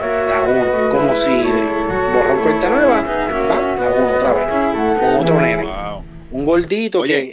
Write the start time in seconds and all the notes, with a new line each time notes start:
0.00 A#3 F#4 C#5 E5
0.45 B3 B4 D#5
0.72 A3
0.94 G#3 E4 E5
1.42 A3 A4 C#5
1.64 G#3
1.89 F#3 F#4
2.12 G#3
2.35 A3 E4
2.60 B3
2.82 C#4 G#4 E5
3.06 B3 D#4
3.28 A#3 C#4 F#4
3.75 B3 D#5
4.25 G#3 G#4 E5
4.49 C#4 E4
4.73 A3 A4 F#5
4.96 B3 D#4
5.19 E3 E4 G#4 E5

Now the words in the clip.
La 1. Como si borrón cuenta nueva, va, la 1 otra vez. Con otro nene. Wow. Un gordito Oye.